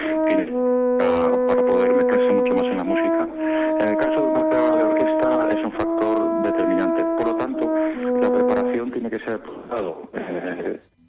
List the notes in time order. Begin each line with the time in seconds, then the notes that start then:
0.00 D#4
0.44 B3
2.84 E4
3.28 D#4
5.73 E4
7.51 D#4
7.94 B3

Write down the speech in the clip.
tiene para, para poder meterse mucho más en la música. En el caso de una prueba de orquesta es un factor determinante. Por lo tanto, la preparación tiene que ser, lado, eh,